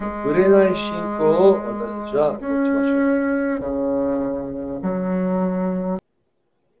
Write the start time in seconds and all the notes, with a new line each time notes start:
0.00 G#3
2.40 C#4
3.60 C#3
4.82 F#3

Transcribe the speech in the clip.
ブレない信仰を私たちは持ちましょ